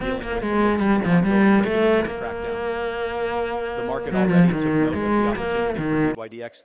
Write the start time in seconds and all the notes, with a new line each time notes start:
0.00 C4
0.22 A#3
0.42 G#3
0.79 G3
1.05 F3
1.23 G3
1.64 A3
2.05 A#3
4.11 F#3
4.28 F3
4.51 D#3
4.94 G#3
5.35 A#3
5.77 D#3